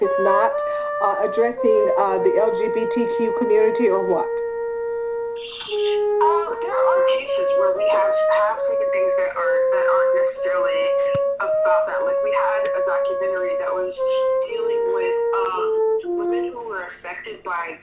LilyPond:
\new Staff \with { instrumentName = "horn" } { \time 4/4 \tempo 4 = 116 cis''4 d''2 c''4 | ais'1~ | ais'2. gis'4~ | gis'8 ais'8 c''4 cis''4 dis''4~ |
dis''8 cis''4. c''2 | cis''2 dis''4 cis''4~ | cis''2. c''4 | ais'2 a'4 f'4 | }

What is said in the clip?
it's not uh, addressing uh, the LGBTQ community, or what? Um, there are cases where we have have taken things that are that aren't necessarily about that. Like we had a documentary that was dealing with um, women who were affected by